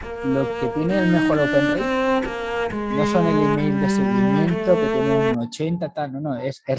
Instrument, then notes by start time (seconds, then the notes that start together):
cello
0.02 A#3
0.90 D#4
1.35 D4
1.77 C4
2.26 A#3
2.71 G#3
3.59 G3
4.49 A3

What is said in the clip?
lo que tiene el mejor open rate no son el email de seguimiento que tiene un 80, tal, no, no, es, es